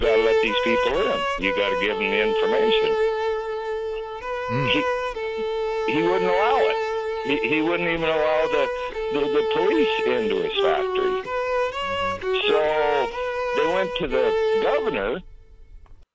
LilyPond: \new Staff \with { instrumentName = "violin" } { \time 4/4 \tempo 4 = 128 a'4 b'4 cis''4 b'4 | a'1~ | a'4 b'2 a'4~ | a'1~ |
a'4 b'2 a'4~ | a'2~ a'8 g'8 fis'4 | b'4 cis''4 fis'8 gis'8 ais'4 | b'2 a'2 | }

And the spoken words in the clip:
got to let these people in. You got to give them the information. Mm. He he wouldn't allow it. He he wouldn't even allow the the, the police into his factory. Mm-hmm. So they went to the governor,